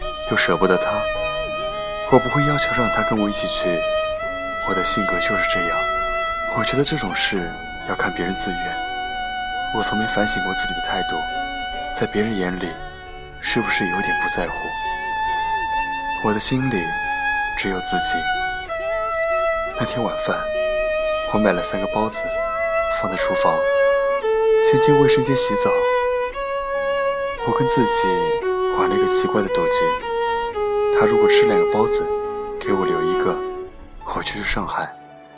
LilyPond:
\new Staff \with { instrumentName = "violin" } { \time 4/4 \tempo 4 = 57 dis''2 e''4 dis''4 | e''2~ e''8 fis''16 g''16 fis''4~ | fis''1~ | fis''8. gis''4 a''2 gis''16~ |
gis''8. fis''4 e''4 dis''4~ dis''16~ | dis''4 e''4 cis''4 a'4 | b'4 cis''4 ais'4 fis'4 | b'8 ais'8 gis'2 fis'4 | }